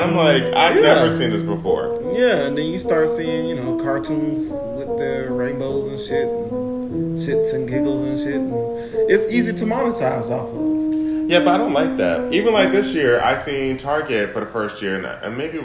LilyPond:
\new Staff \with { instrumentName = "tuba" } { \time 4/4 \tempo 4 = 148 e4 b4 e2 | ais4 b2 ais4 | b4 e'4 dis'4 cis'4 | ais4 b4 gis4 ais4 |
b4 e4 a4 d'4~ | d'8 c'8 ais4 a4 f4 | ais2 dis'2 | d'4 c'4 b4 c'4 | }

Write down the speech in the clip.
I'm like, I've Yeah. never seen this before. Yeah, and then you start seeing, you know, cartoons with the rainbows and shit and shits and giggles and shit and it's easy to monetize off of. Yeah, but I don't like that. Even like this year, I seen Target for the first year, and- and maybe it